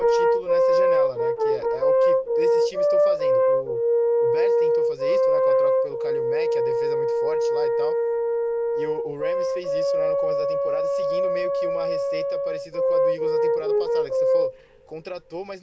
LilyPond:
\new Staff \with { instrumentName = "horn" } { \time 4/4 \tempo 4 = 132 ais'4 c''4. ais'8 a'8 ais'8 | c''4 ais'4 d''4 c''4 | ais'2. c''4~ | c''4 ais'2.~ |
ais'1~ | ais'16 c''4 cis''2~ cis''8.~ | cis''1 | c''4 ais'4 gis'8 ais'8 c''4 | }